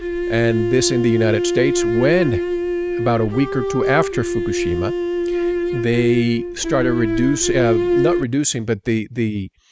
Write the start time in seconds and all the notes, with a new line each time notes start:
0.00 F4
3.31 G4
4.11 F4
6.63 E4
7.41 F4